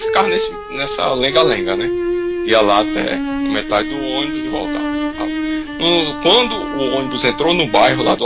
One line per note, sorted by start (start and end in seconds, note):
0.00 0.51 A4
0.51 1.28 G#4
1.29 1.54 F#4
1.54 2.57 F4
2.57 3.07 D#4
3.07 3.59 C#4
3.60 4.63 D#4
4.63 5.13 D4
5.13 5.64 D#4
5.65 7.66 D4
7.66 8.17 D#4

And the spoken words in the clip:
ficava nesse, nessa lenga-lenga, né? Ia lá até metade do ônibus e voltava. Quando o ônibus entrou no bairro lá do